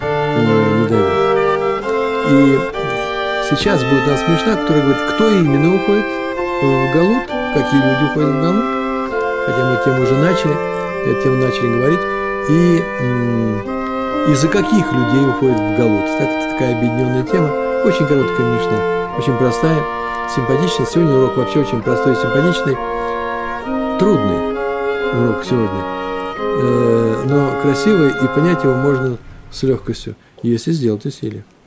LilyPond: <<
  \new Staff \with { instrumentName = "oboe" } { \time 4/4 \tempo 4 = 66 f''4 e''8 d''16 e''16 f''4 g''4 | a''8 g''8 f''4 g''4 a''4 | g''4 e''4 f''4 e''8 d''8~ | d''2. dis''4 |
f''4 g''2 f''4~ | f''4 d''2 dis''4 | f''4 cis''4 dis''4 f''4 | dis''2 f''2 | }
  \new Staff \with { instrumentName = "violin" } { \time 4/4 a'4 g'4 c''4 d''4 | dis''4 d''4 c''2 | d''4 c''2.~ | c''4 b'2 c''4 |
ais'2. c''4 | a'4 ais'2. | c''4 ais'4. gis'4. | ais'4 gis'2. | }
  \new Staff \with { instrumentName = "trombone" } { \time 4/4 d'8 c'8 ais4 c'4 g'4 | a'2 g'4 f'4 | d'4 g'4 f'4 g'16 a'8. | g'1 |
f'4 dis'2 c'4 | f'2. dis'8 d'8 | c'4 f'4 dis'4 cis'8 c'8 | cis'4 c'4 cis'4 c'4 | }
  \new Staff \with { instrumentName = "tuba" } { \time 4/4 d4 g4 a4 ais4 | c'4 d'4 e'4 f'4 | b4 c'4 a4 g8 f8 | g2. c'8 d'8 |
dis'8 d'8 dis'2 a4 | f4 ais4. a8 g4 | a4 ais4 c'4 cis'4 | fis4 gis4 cis2 | }
>>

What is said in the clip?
э, не дай бог. И сейчас будет у нас Мишна, которая говорит, кто именно уходит в Галут, какие люди уходят в Галут, хотя мы тему уже начали, эту тему начали говорить, и из-за каких людей уходит в Галут. Так, это такая объединенная тема, очень короткая Мишна, очень простая, симпатичная. Сегодня урок вообще очень простой и симпатичный, трудный урок сегодня, э, но красивый, и понять его можно с легкостью, если сделать усилие.